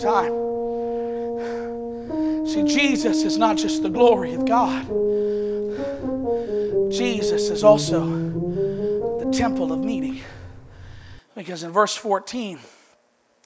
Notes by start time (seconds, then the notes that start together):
0.00 A#3
2.09 D#4
2.54 D4
2.99 D#4
3.94 B3
4.36 C4
4.88 G#3
5.77 C#4
6.02 C4
6.23 A#3
6.46 G#3
6.71 G3
7.16 G#3
7.61 D3
7.86 E3
8.34 F3
8.54 G3
8.77 G#3
9.00 A#3
9.22 C4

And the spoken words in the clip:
time. See, Jesus is not just the glory of God, Jesus is also the temple of meeting. Because in verse 14,